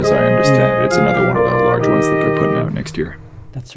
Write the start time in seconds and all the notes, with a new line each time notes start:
0.00 G#3 G#4 C5 D#5
0.90 F3 F5
1.13 G4
1.32 A#3 F4 A#4 D5
1.77 D#3 G4 D#5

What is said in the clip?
as I understand mm. it. It's another one of the large ones that they're putting out next year. That's